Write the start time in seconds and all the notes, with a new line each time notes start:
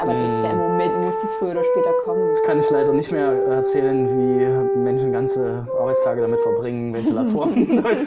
0.00 A4
1.53 B4
2.04 A4
3.06 G4
5.66 C5
6.15 A#4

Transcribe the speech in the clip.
Aber der- der Moment musste früher oder später kommen. Jetzt kann ich leider nicht mehr erzählen, wie Menschen ganze Arbeitstage damit verbringen, Ventilatoren durch